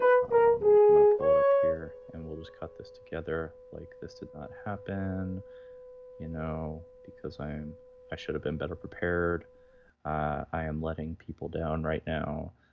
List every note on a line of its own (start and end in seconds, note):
0.00 0.29 B4
0.31 0.61 A#4
0.61 1.19 G#4
1.19 1.79 C#5
1.79 9.89 B4